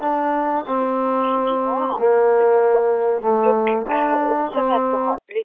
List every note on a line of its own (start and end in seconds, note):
0.00 0.65 D4
0.67 1.96 C4
1.98 3.21 A#3
3.21 3.86 A3
3.87 4.51 D4
4.53 5.17 C4